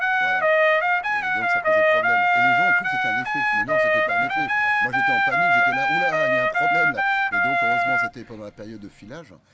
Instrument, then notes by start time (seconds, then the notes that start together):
trumpet
0.00 F#5
0.41 D#5
0.81 F5
1.03 G#5
1.22 F#5
1.42 F5
1.63 D#5
2.02 F5
2.83 F#5
3.24 G#5
3.67 D#5
4.08 F5
4.29 G5
4.47 G#5
4.91 G5
5.31 F5
5.72 G5
6.12 D#5
6.54 F5
6.96 G5
7.31 F5